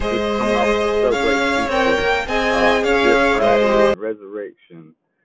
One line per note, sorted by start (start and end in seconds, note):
0.00 1.13 G#3
0.00 1.69 G#4
0.00 1.10 C5
0.00 1.11 D#5
1.11 1.67 C#4
1.11 2.25 C#5
1.11 1.67 F5
1.67 1.96 C4
1.67 2.26 A#4
1.67 2.27 G5
2.00 2.27 A#3
2.26 2.83 C4
2.26 3.68 G#4
2.26 2.84 D#5
2.26 2.83 G#5
2.83 3.40 C#4
2.83 3.40 C#5
2.83 3.40 F5
3.40 3.94 G#3
3.40 3.94 C5
3.40 3.94 D#5
3.68 3.94 G4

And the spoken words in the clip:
just coming off celebrating Easter, uh, Good Friday, and Resurrection.